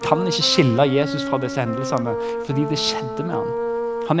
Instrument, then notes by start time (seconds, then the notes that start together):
bassoon
0.00 A#3
0.39 C4
0.83 C#4
1.64 C4
2.04 A#3
2.48 A3
3.30 A#3